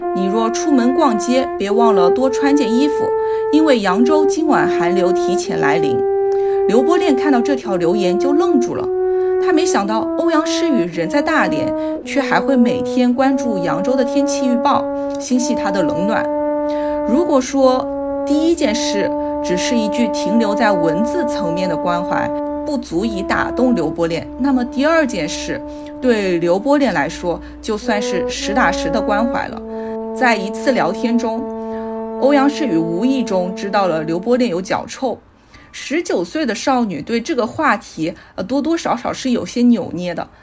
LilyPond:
\new Staff \with { instrumentName = "horn" } { \time 4/4 \tempo 4 = 55 f'4. g'8 a'4. g'8 | f'4 g'2 f'4 | fis'4 e'4 dis'4 b4 | cis'2 d'2 |
cis'4 d'2.~ | d'4 e'4 d'2~ | d'4. b8 cis'4 a4~ | a1 | }